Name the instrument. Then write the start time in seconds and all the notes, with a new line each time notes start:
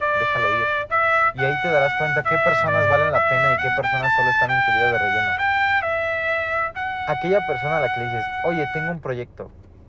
trumpet
0.00 D5
0.90 E5
1.37 F#5
2.24 E5
2.67 D5
3.13 E5
3.57 F#5
3.82 G5
4.03 A5
4.48 G5
4.93 F#5
5.38 G5
5.82 E5
6.75 F#5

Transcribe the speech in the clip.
déjalo ir. Y ahí te darás cuenta qué personas valen la pena y qué personas solo están en tu vida de relleno. Aquella persona a la que le dices, oye, tengo un proyecto,